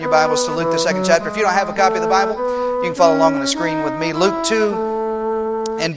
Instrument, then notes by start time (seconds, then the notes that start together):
bassoon
0.00 B3
0.58 E3
0.87 F#3
1.18 G#3
1.75 A3
2.34 B3
2.96 C#4
3.53 D#4
4.12 E4
4.70 A3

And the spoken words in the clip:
your Bibles to Luke, the second chapter. If you don't have a copy of the Bible, you can follow along on the screen with me. Luke 2 and